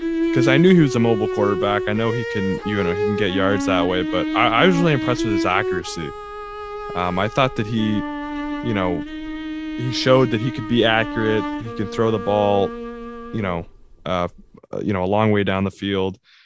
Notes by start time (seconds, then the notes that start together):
0.00 E4
0.66 F#4
1.95 A#4
2.60 G#4
3.26 C#4
3.88 D#4
4.54 C#4
4.86 D#4
5.17 E4
5.50 F#4
5.83 G#4
7.77 D4
9.05 D#4
10.97 D4
11.65 A#3